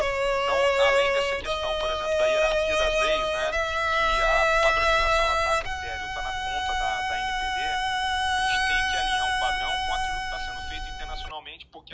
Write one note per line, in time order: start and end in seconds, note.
0.00 1.41 C#5
1.44 3.52 D#5
3.52 5.64 E5
5.64 11.29 F#5